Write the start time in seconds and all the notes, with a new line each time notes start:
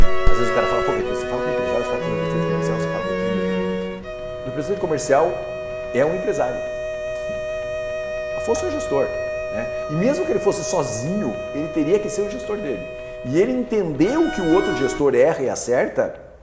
0.00 A#3 F#4 C#5 E5
1.01 B3 B4 D#5
1.99 E3 G#4 C#5
3.01 F#3 F#4 A#4
4.01 B2 B4 D#5
14.01 D#4 F#5
14.49 F#4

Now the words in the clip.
às vezes o cara fala, pô, você fala com empresário, você fala com representante comercial, você fala com todo mundo. O representante comercial é um empresário. Afonso é um gestor. Né? E mesmo que ele fosse sozinho, ele teria que ser o gestor dele. E ele entender o que o outro gestor erra e acerta